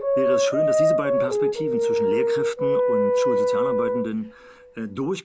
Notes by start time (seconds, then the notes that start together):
0.00 C#5
0.51 D#5
1.02 C#5
1.28 G#4
1.55 A#4
2.57 B4